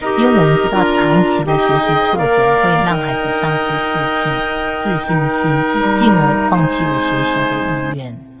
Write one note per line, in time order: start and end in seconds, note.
0.00 0.73 D#4
0.00 0.72 G4
0.00 1.45 A#4
0.00 0.70 D#5
0.72 1.45 D4
0.72 1.44 F4
0.72 1.44 A#5
1.44 2.17 D#4
1.44 1.80 G4
1.44 2.18 D#5
1.44 2.14 G5
1.82 2.18 G#4
2.14 2.88 A#3
2.14 5.04 A#4
2.14 2.90 D5
2.14 2.87 F5
2.87 5.77 D#4
2.87 5.07 D#5
2.87 5.76 G5
5.04 7.93 D#4
5.04 6.52 A#4
5.79 6.51 G3
5.79 6.52 A#5
6.51 7.94 G#3
6.51 7.94 C5
6.51 7.94 G#5